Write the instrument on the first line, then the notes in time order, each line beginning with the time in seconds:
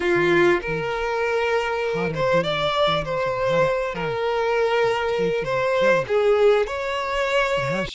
violin
0.00 F4
0.61 A#4
2.14 C5
2.43 D5
3.04 C5
3.94 A#4
5.44 C5
6.07 G#4
6.66 C#5